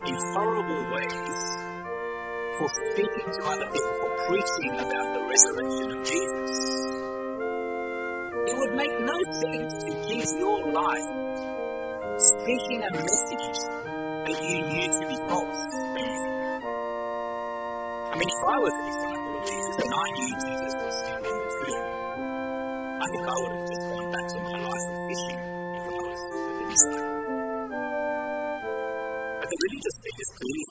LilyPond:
<<
  \new Staff \with { instrumentName = "trumpet" } { \time 4/4 \tempo 4 = 65 c''2 d''4. dis''8 | f''4 g''4 dis''2 | f''4 d''4 g''2~ | g''4 f''2 g''4~ |
g''4 a''4 ais''2 | a''8. ais''4~ ais''16 g''4 f''8 g''8~ | g''4 a''2.~ | a''2 g''2 | }
  \new Staff \with { instrumentName = "horn" } { \time 4/4 a'2 ais'2 | c''4 g'2. | f'2 ais'8 gis'8 ais'4 | c''2 ais'2~ |
ais'4 c''4 d''2~ | d''2 c''2~ | c''1~ | c''4 f''8 e''8 d''4 c''4 | }
  \new Staff \with { instrumentName = "trombone" } { \time 4/4 f'2. g'4 | f'4 d'4 c'2~ | c'4 ais4 dis'2~ | dis'2 d'4 dis'4~ |
dis'2 f'2~ | f'2 e'4 f'4 | e'4 f'2.~ | f'8 g'8 a'4 d'4 e'4 | }
  \new Staff \with { instrumentName = "tuba" } { \time 4/4 f2 ais4 a8 g8 | a4 b4 c'2 | a4 ais4 dis4 dis'8 d'8 | c'8 ais8 gis4 ais4 dis4 |
dis'8 d'8 c'4 ais2 | d'4 g4 c'8 ais8 a8 ais8 | c'4 f2. | f'8 e'8 d'8 c'8 b4 a4 | }
>>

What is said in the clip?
in horrible ways for speaking to other people, for preaching about the resurrection of Jesus. It would make no sense to give your life speaking a message that you knew to be false. I mean, if I was a disciple of Jesus and I knew Jesus was still in the tomb, I think I would have just gone back to my life of fishing if I was a disciple. But the religious leaders clearly